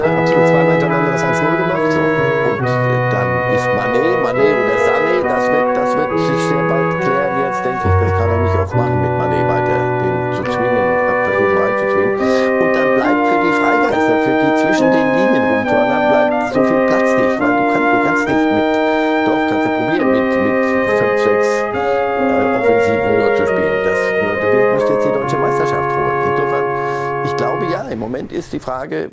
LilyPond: <<
  \new Staff \with { instrumentName = "trumpet" } { \time 4/4 \tempo 4 = 69 e''4 b'4 cis''4 dis''4~ | dis''4 e''4 dis''8 cis''4.~ | cis''2 b'2 | d''2 dis''4 f''4 |
g''4 gis''4 g''8. f''16 dis''4 | f''4 g''2 dis''4~ | dis''4 f''2 dis''4~ | dis''8 cis''2.~ cis''8 | }
  \new Staff \with { instrumentName = "horn" } { \time 4/4 gis'2 ais'4 b'4~ | b'1~ | b'4 ais'4 fis'2 | b'2 c''4 ais'4~ |
ais'4 c''4 d''4 c''4 | ais'2. c''4~ | c''4 cis''2~ cis''8 c''16 ais'16 | c''4 gis'2. | }
  \new Staff \with { instrumentName = "trombone" } { \time 4/4 b4 e'2 fis'4~ | fis'4 gis'4 fis'4 gis'4 | fis'4. e'8 d'2 | fis'4 g'2 f'4 |
dis'2 d'4 g'4 | f'4 dis'2 g'4 | gis'2 ais'2 | gis'8 dis'8 f'2. | }
  \new Staff \with { instrumentName = "tuba" } { \time 4/4 e2 dis8 cis8 b,4 | b8 ais8 gis8 ais8 b4 e4 | fis4 fis,4 b,2 | b4 g4 c'4 d'4 |
dis'4 c'4 b4 c'4 | d'4 dis'2 c'4 | gis4 cis'8 c'8 ais8 gis8 fis4 | gis4 cis2. | }
>>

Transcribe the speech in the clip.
er. Absolut. Zweimal hintereinander das 1-0 gemacht. So. Und äh, dann ist Manet, Manet oder Sané, das wird, das wird sich sehr bald klären jetzt, denke ich. Das kann er nicht oft machen mit Manet weiter, den zu zwingen, versuchen reinzuzwingen. Und dann bleibt für die Freigeister, für die zwischen den Linien rumturner, bleibt so viel Platz nicht, weil du kannst, du kannst nicht mit, doch, kannst ja probieren, mit, mit fünf, sechs äh, Offensiven nur zu spielen. Das nur, du musst jetzt die deutsche Meisterschaft holen. Insofern, ich glaube ja, im Moment ist die Frage,